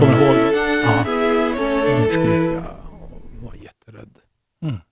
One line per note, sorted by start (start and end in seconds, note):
0.00 0.52 C#4
0.00 0.53 E4
0.00 1.03 A4
0.00 0.52 E5
0.52 0.79 D4
0.52 1.05 D4
0.52 1.04 F#5
0.81 1.05 C#4
1.03 1.56 B3
1.03 1.57 E4
1.03 1.54 G#4
1.03 1.52 E5
1.52 2.09 A3
1.52 1.82 C#4
1.52 2.60 A4
1.52 2.04 C#5
1.82 2.08 D4
2.08 2.63 E3
2.08 2.60 E4
2.08 2.60 B4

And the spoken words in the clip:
kommer ihåg det? Ja, Mm. skrika och var jätterädd.